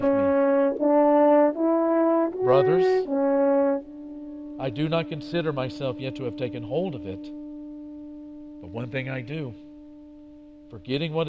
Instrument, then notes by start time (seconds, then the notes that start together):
horn
0.00 C#4
0.79 D4
1.54 E4
2.31 F#4
3.05 C#4
3.81 D4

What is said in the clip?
of me. Brothers, I do not consider myself yet to have taken hold of it. But one thing I do, forgetting what